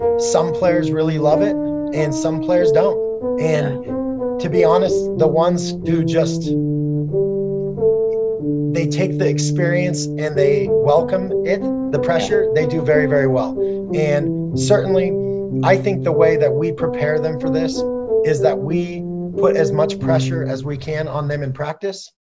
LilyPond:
\new Staff \with { instrumentName = "tuba" } { \time 4/4 \tempo 4 = 93 ais4 dis4 d'4 dis'4 | a4 b4 c'8 b8 a8 g8 | f4 e4 d4 g4 | a4 d2. |
g8 a8 b8 g8 c'8 b8 a8 b8 | c'4 g8 f8 e8 c8 g4 | c4 a4 b4 c'8 b8 | a8 g8 f4 g4 c4 | }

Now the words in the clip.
some players really love it and some players don't. And yeah. to be honest, the ones who just they take the experience and they welcome it, the pressure, yeah. they do very, very well. And certainly, I think the way that we prepare them for this is that we put as much pressure as we can on them in practice.